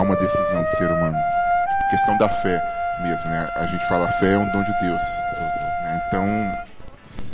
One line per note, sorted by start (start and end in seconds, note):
0.00 0.54 D5
0.54 1.09 D#5
1.11 1.66 F5
1.66 2.21 G5
2.22 6.66 F5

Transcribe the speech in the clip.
uma decisão do ser humano. questão da fé mesmo. Né? A gente fala a fé é um dom de Deus. Né? Então,